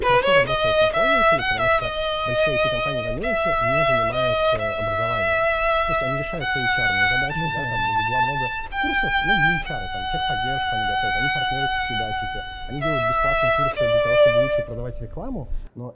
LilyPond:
\new Staff \with { instrumentName = "violin" } { \time 4/4 \tempo 4 = 131 b'8 cis''8 dis''4 e''4 fis''8 e''8 | dis''2. e''4~ | e''4 dis''4 e''2~ | e''2 fis''2 |
a''2. g''4~ | g''4 fis''2.~ | fis''1 | e''2 d''2 | }